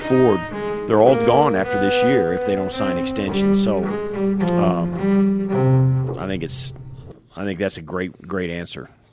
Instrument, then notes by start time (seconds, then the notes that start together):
double bass
0.00 D#4
0.51 G#3
1.11 A#3
1.64 B3
2.72 C4
3.31 G3
3.88 G#3
4.15 G3
4.41 F3
4.99 G3
5.53 C3